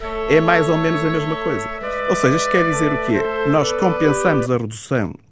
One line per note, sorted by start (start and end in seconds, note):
0.00 1.80 A3
0.00 1.78 A4
0.00 1.81 C#5
0.00 3.58 E5
1.80 2.70 G#3
1.80 3.14 B4
1.80 3.12 D5
2.70 3.58 A3
3.12 4.01 A4
3.12 3.57 C5
3.58 4.46 B3
3.58 4.46 B4
3.58 4.46 D5
4.01 4.46 G4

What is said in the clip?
é mais ou menos a mesma coisa. Ou seja, isto quer dizer o quê? Nós compensamos a redução